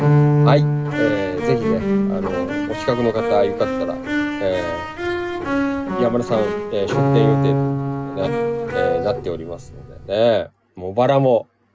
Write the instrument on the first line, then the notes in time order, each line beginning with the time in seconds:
double bass
0.00 D3
0.91 D4
1.38 A#3
1.61 A3
1.79 G3
2.30 C4
2.48 D4
2.70 D#4
3.16 A#3
3.59 C4
4.06 D4
4.52 D#4
4.96 F4
5.43 C#4
5.87 F#3
6.34 G#3
6.92 C#3
8.24 A#3
8.71 B3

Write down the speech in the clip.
はい。えーぜひね、あのお近くの方よかったら、えー山田さん、えー出店予定ということでね、えーなっておりますのでね、茂原も